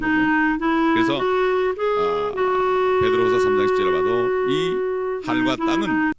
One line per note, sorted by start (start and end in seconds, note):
0.00 0.58 D#4
0.58 1.16 E4
1.16 1.74 F#4
1.76 2.33 G#4
2.33 5.24 F#4
5.24 5.53 D#4
5.57 5.84 E4
5.84 6.12 D#4